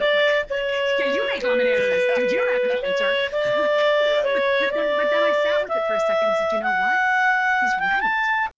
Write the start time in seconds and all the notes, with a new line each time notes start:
0.00 D5
0.49 C#5
1.41 B4
2.82 C#5
3.31 D5
4.23 C#5
4.71 D5
5.68 E5
6.62 F#5
7.79 G5
8.00 A5